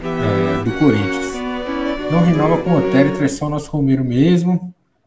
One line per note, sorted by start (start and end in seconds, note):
0.00 0.66 E3
0.00 0.67 B3
0.00 0.67 G4
0.00 0.65 E5
0.65 1.31 A#3
0.65 1.33 C#4
0.65 1.66 F#4
0.65 1.31 F#5
1.31 1.97 B3
1.31 1.64 B3
1.31 2.65 D5
1.64 1.97 C#4
1.64 1.99 E4
1.97 2.64 B2
1.97 2.30 D4
1.97 2.32 F#4
2.32 2.63 E4
2.32 2.64 G#4
2.63 3.30 F#3
2.63 3.29 F#4
2.63 3.30 A#4
2.63 3.32 C#5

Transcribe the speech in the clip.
é, do Corinthians. Não renova com o Otério, traz só o nosso Romero mesmo.